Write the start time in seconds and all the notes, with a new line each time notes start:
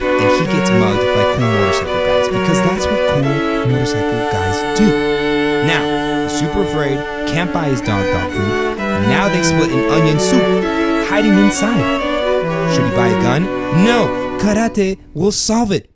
0.00 B3 D4 F#4 B4
0.43 F#3 A#4 C#5
0.49 F#4
0.89 B3 B4 D5
1.38 A#3 G4 C#5 E5
1.82 B3 F#4 B4 D5
2.30 F#3 A#4 C#5
2.76 B3 B4 D5
3.22 C#4 E4 A4 E5
3.67 D4 F#5
4.63 D3
6.93 D4
7.38 C#4
7.81 B3 B4 G5
8.28 A3 F#4 F#5
8.77 G3 B4 E5
9.02 F#5
9.21 E3 E4 G5
9.68 A3 A4 C#5
10.14 F#3 F#4 D5
10.61 C#4 E4 E5
11.05 D4 F#5
11.32 B4
11.54 A#3 C#4 C#5
11.78 E5
11.99 B3 D4 D5
12.21 F#4 B4
12.41 E3 G4
12.50 C#5
12.69 C#4
12.90 F#3 F#4 A#4
13.16 E4
13.36 B2 D4 F#4 B4